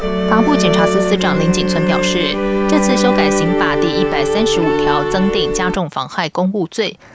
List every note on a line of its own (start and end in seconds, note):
0.00 2.29 F#3
0.00 1.16 A3
0.00 2.31 A4
0.00 1.15 D5
1.18 5.76 D4
1.18 2.33 C5
2.29 3.44 G3
2.29 4.62 G4
2.29 3.45 B4
3.45 5.76 D3
3.45 5.76 A4
4.63 5.76 F#4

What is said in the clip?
法部检察司司长林景村表示，这次修改刑法第一百三十五条，增订加重妨害公务罪。